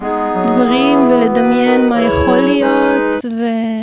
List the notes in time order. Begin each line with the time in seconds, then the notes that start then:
0.00 G#3 B3 D#4 G#4
0.33 F#3
0.65 E3 E4
1.28 F#4 B4
1.64 D#3
1.92 E3 E4 G#4 C#5
2.24 F#3
2.58 G#3 D#4 B4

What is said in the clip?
דברים ולדמיין מה יכול להיות, ו...